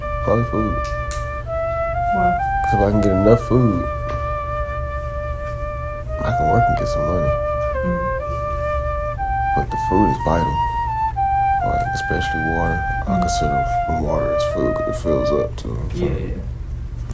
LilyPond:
\new Staff \with { instrumentName = "flute" } { \time 4/4 \tempo 4 = 124 d''2. e''4 | f''4 g''4 e''4 d''4~ | d''1~ | d''8 dis''8 f''4 d''2 |
c''4 d''2 g''4 | a''4 ais''4. a''8 g''4 | f''8 g''2~ g''8 f''4~ | f''4 d''4 dis''4 d''4 | }